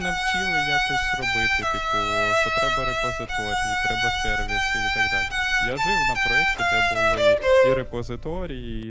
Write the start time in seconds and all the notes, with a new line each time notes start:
0.00 F#5
1.21 G5
1.62 E5
3.29 F#5
4.48 G5
5.30 F#5
5.76 A5
6.14 G5
6.58 F5
6.95 E5
7.17 D5
7.42 C5